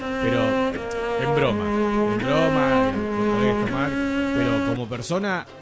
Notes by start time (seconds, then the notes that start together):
0.00 C4
0.76 A#3
1.46 G#3
2.22 C4
2.93 G#3
3.69 C#4